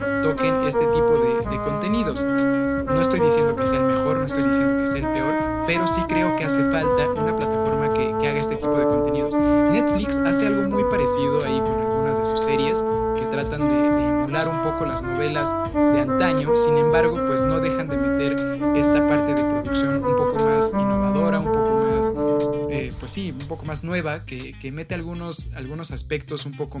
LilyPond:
\new Staff \with { instrumentName = "bassoon" } { \time 4/4 \tempo 4 = 84 cis'8 c'8 ais4 gis4 cis'4 | c'8 ais8 c'4 cis'4 dis'4 | e'8 dis'8 cis'8 b8 a2 | d4 d'4 cis'4 b4 |
a2. d'4 | e'4 f'8 e'8 d'8 c'8 ais4 | c'4 cis'4 d'4. cis'8 | b8 a8 g4 a4 d4 | }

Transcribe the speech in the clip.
toquen este tipo de, contenidos. No estoy diciendo que sea el mejor, no estoy diciendo que sea el peor, pero sí creo que hace falta una plataforma que, haga este tipo de contenidos. Netflix hace algo muy parecido ahí con algunas de sus series que tratan de, emular un poco las novelas de antaño, sin embargo, pues no dejan de meter esta parte de producción un poco más innovadora, un poco más, eh, pues sí, un poco más nueva, que, que mete algunos, algunos aspectos un poco